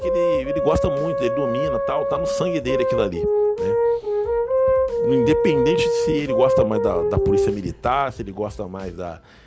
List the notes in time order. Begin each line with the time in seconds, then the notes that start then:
0.00 C5
0.43 C#5
2.65 C5
3.12 G#4
3.56 A#4
4.03 G#4
4.25 A#4
4.47 C5
4.89 A#4
6.26 C5
6.72 A#4
6.91 G#4
7.13 G4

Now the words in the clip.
que ele, ele gosta muito, ele domina, tal, tá no sangue dele aquilo ali, né? Independente se ele gosta mais da, da polícia militar, se ele gosta mais da,